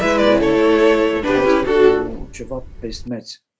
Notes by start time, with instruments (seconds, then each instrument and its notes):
0.00 cello G#3, viola E4, violin B4 E5
0.17 violin D5
0.40 cello A3, violin A4 C#5
1.22 cello B3, viola D4, violin G4 B4
1.44 cello C#4, viola E4
1.65 cello D4, violin F#4 A4, viola F#4